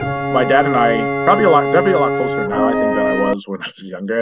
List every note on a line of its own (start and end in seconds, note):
0.00 2.51 C#3
0.00 2.51 C#4
0.00 3.33 G#4
0.00 2.50 F5
2.51 3.33 C4
2.51 3.33 D#4
2.51 3.33 D#5